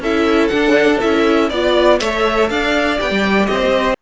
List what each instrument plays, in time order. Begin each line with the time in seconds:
0.00 cello C#4, viola E4, violin A4 E5
0.48 viola D4, cello D4, violin F#5
1.00 cello C#4, viola E4, violin E5
1.49 cello B3, viola F4, violin D5
1.99 cello A3, viola A4, violin C#5 E5
2.49 cello D4, violin D5 F5
2.97 cello B3, viola G4, violin G5
3.10 cello G3
3.45 cello C4, violin C5 D#5